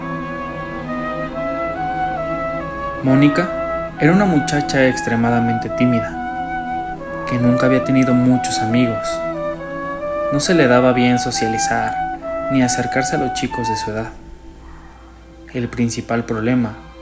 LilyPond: \new Staff \with { instrumentName = "flute" } { \time 4/4 \tempo 4 = 138 cis''2 dis''4 e''4 | fis''4 e''4 cis''4 dis''4 | e''4 fis''2 gis''4 | fis''4 e''4 fis''2 |
cis''4 d''4 e''4 fis''4 | e''4. d''8 cis''4 d''4 | e''4 fis''4 g''4 fis''4 | e''4 fis''2 a''4 | }